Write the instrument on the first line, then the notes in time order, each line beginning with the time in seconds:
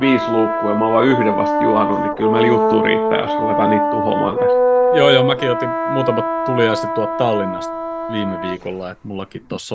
trombone
0.00 E4
1.09 D4
2.17 A3
3.24 D4
4.32 B3
5.38 E4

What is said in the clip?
viisi luukkua, ja mä oon vain yhden vasta juonut, niin kyllä meillä juttu riittää, jos aletaan niitä tuhoamaan tässä. Joo, joo, mäkin otin muutamat tuliaiset tuolta Tallinnasta viime viikolla, että mullakin tuossa